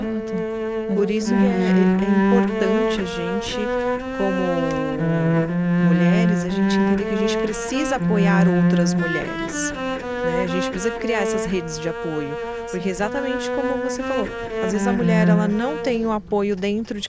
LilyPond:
\new Staff \with { instrumentName = "cello" } { \time 4/4 \tempo 4 = 120 a2~ a8 g8 fis4 | g4 a4 ais4 b4 | c'2 e4 f4~ | f4 g4 a4 ais8 c'8 |
f2 f'8 e'8 d'8 c'8 | b4 c'8 ais8 a4 ais4~ | ais2 b2 | c'8 ais8 a8 g8 f4 ais4 | }